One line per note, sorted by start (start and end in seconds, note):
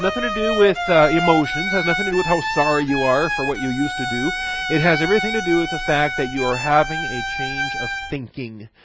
0.00 0.71 D#5
0.74 1.43 F5
1.43 2.12 F#5
2.12 2.83 A5
2.87 3.54 G#5
3.54 6.36 F#5
6.36 6.52 G5
6.52 6.70 A5
6.71 8.12 G5